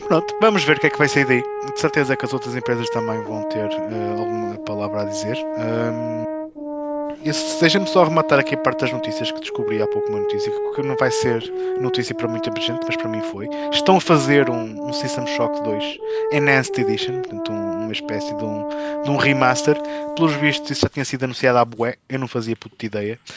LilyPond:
\new Staff \with { instrumentName = "horn" } { \time 4/4 \tempo 4 = 92 gis'1 | ais'4 dis'4 f'4 dis'4~ | dis'2 d'4 dis'4~ | dis'2~ dis'8 gis'4.~ |
gis'8 a'4 fis'4 e'4.~ | e'8 d'4 e'4 d'4.~ | d'8 a'4 g'8 fis'8 e'4 d'8~ | d'1 | }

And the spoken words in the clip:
Pronto, vamos ver o que é que vai sair daí. De certeza que as outras empresas também vão ter uh, alguma palavra a dizer. Um, Deixa-me só arrematar aqui a parte das notícias que descobri há pouco uma notícia, que não vai ser notícia para muita gente, mas para mim foi. Estão a fazer um, um System Shock 2 Enhanced Edition, portanto um, uma espécie de um, de um remaster. Pelos vistos isso já tinha sido anunciado à bué, eu não fazia puta ideia.